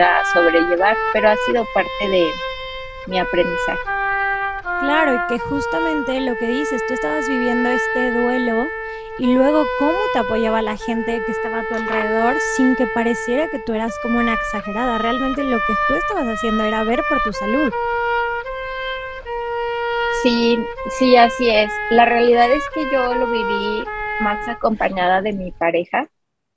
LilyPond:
\new Staff \with { instrumentName = "oboe" } { \time 4/4 \tempo 4 = 78 g'4 a'8 b'8 c''2 | b'4 g'4 f'4 ais'4 | a'1 | b'2 a'2~ |
a'2 d''4 dis''4 | d''4 dis''4 d''8 c''8 ais'4 | c''4 ais'2 c''4 | gis'4 cis''8 c''8 ais'4 gis'4 | }